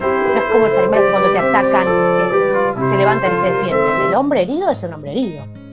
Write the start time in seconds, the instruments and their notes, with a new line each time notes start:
0.00 tuba C4, trombone E4, horn G4, trumpet C5
0.24 tuba B3
0.47 tuba A3, horn A4
0.70 horn C5
0.92 tuba G3, trombone G4, trumpet D5
1.14 horn B4
1.37 tuba C4, horn C5, trumpet E5
1.61 trumpet D5
1.85 tuba F3, trombone A4
2.29 tuba G3, trombone G4, horn B4
2.54 trombone F4
2.75 tuba C3, trombone E4, horn G4, trumpet C5
3.22 tuba F3, trombone F4, horn A4
3.45 tuba G3, horn A#4
3.67 tuba A3, trombone C4, horn C5, trumpet E5
3.95 tuba G3